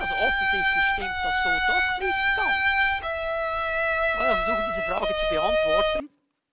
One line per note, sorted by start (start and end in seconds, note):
0.00 1.00 G5
1.00 2.00 F#5
2.00 3.00 G5
3.02 5.01 E5
5.01 6.00 D#5